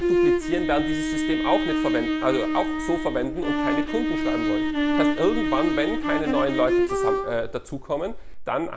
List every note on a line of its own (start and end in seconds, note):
0.00 0.40 F4
0.40 3.42 D#4
3.42 3.85 D4
3.87 4.73 D#4
4.73 5.15 D4
5.15 6.01 D#4
6.03 6.24 D4
6.25 6.34 C4
6.34 6.45 D4
6.48 6.67 D#4
6.67 6.88 F4
6.88 7.31 G4